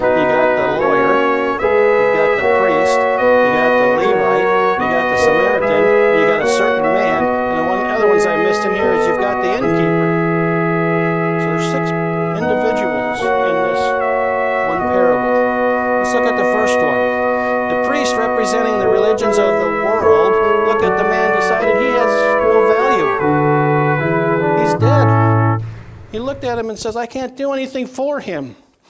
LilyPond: <<
  \new Staff \with { instrumentName = "trumpet" } { \time 4/4 \tempo 4 = 75 b'4 cis''4 e''2 | dis''4 cis''4 dis''4 e''4 | fis''8 e''8 dis''2. | e''2.~ e''8 fis''8~ |
fis''4. e''4 dis''4.~ | dis''1 | e''4 cis''4 d''4 e''8 d''8 | cis''4 b'2 a'4 | }
  \new Staff \with { instrumentName = "horn" } { \time 4/4 fis'2 b'4 cis''4 | b'4 ais'4 b'2 | cis''4 b'2.~ | b'1~ |
b'8 cis''2 b'4.~ | b'1~ | b'4 a'2 b'4~ | b'8 a'4. gis'4 e'4 | }
  \new Staff \with { instrumentName = "trombone" } { \time 4/4 dis'4 cis'4 gis'4 fis'4~ | fis'2. gis'4 | fis'2 gis'4 a'8 fis'8 | gis'2.~ gis'8 dis'8~ |
dis'8 fis'2.~ fis'8~ | fis'1 | e'2 fis'4 e'4~ | e'8 fis'16 g'16 fis'4 e'8 d'8 cis'4 | }
  \new Staff \with { instrumentName = "tuba" } { \time 4/4 b4 ais4 gis4 ais4 | b4 fis4 b8 ais8 gis4 | ais4 b4 gis4 b4 | e2.~ e8 b8~ |
b8 ais2 b4.~ | b2.~ b8 a8 | gis4 a8 gis8 fis4 gis4 | a4 d4 e4 a,4 | }
>>